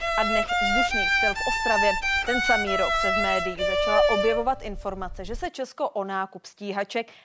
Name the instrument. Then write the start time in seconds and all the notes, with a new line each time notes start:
violin
0.00 E5
0.48 F5
0.90 G5
1.35 A5
2.01 G5
2.26 F#5
2.66 E5
3.58 D5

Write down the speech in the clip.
a dnech vzdušných sil v Ostravě. Ten samý rok se v médiích začala objevovat informace, že se Česko o nákup stíhaček